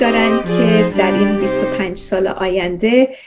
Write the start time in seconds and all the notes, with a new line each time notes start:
0.00 C4 D#4 G4 D#5
0.22 G4
0.43 F3 F4 G#4 D5
0.69 D#4 C5
0.91 G3 D4 G4 D5
1.36 C3 D#4 C5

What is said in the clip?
دارن که در این 25 سال آینده